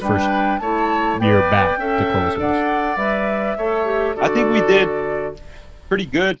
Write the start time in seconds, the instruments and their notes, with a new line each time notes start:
0.00 bassoon G3, clarinet D4, oboe B4, flute G5
0.58 bassoon A3, clarinet E4, oboe C#5, flute A5
1.18 bassoon B3, clarinet B4, oboe D5, flute G5
1.76 bassoon C#4, clarinet A4, oboe E5
2.38 bassoon D4, oboe D5, flute F#5
2.96 bassoon G3, clarinet B4, flute E5
3.57 bassoon A3, clarinet A4, oboe C#5
3.84 clarinet G4
4.15 bassoon D3, clarinet F#4, oboe A4, flute D5